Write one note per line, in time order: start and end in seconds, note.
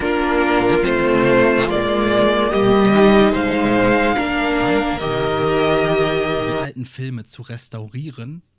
0.00 0.83 A#3
0.00 0.81 D4
0.00 2.50 F4
0.00 0.84 A#4
0.81 1.68 A3
0.81 1.65 C4
0.81 1.68 C5
1.68 2.51 G#3
1.68 2.94 A#3
1.68 2.51 D5
2.50 3.33 G3
2.50 3.32 G4
2.50 3.34 D#5
2.94 4.15 D#4
3.32 4.16 G#3
3.32 4.15 C5
3.32 4.98 F5
4.15 5.00 A#3
4.15 4.99 D4
4.15 6.65 A#4
4.98 6.65 D#3
4.98 6.65 G4
4.98 6.65 D#5